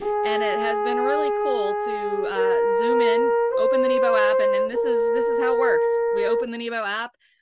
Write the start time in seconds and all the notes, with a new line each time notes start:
0.01 G#4
2.35 A#4
3.51 C5
4.73 A#4